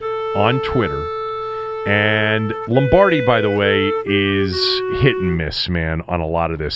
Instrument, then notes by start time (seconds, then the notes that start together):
clarinet
0.00 A4
2.71 B4
3.61 A4
4.04 G4
4.49 F#4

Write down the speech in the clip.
on Twitter. And Lombardi, by the way, is hit and miss, man, on a lot of this